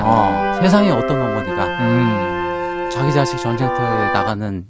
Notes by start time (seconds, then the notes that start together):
0.00 G3 D4 B4 G5
0.38 G4
0.55 F5
0.74 C4 C5 E5
1.45 F3 F4 A5
2.90 F4
3.58 B3 D5 G5